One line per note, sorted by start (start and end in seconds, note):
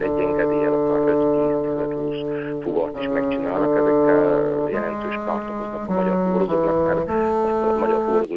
0.00 2.93 D3
2.93 3.52 C#3
3.52 4.70 D3
4.72 5.88 G#3
5.88 6.47 F#3
6.47 7.05 E3
7.06 8.24 A3